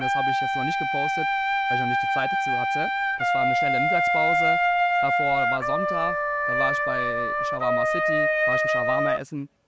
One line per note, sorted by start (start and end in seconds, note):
0.00 3.19 G5
3.19 5.59 F5
5.60 7.60 D5
7.60 9.17 D#5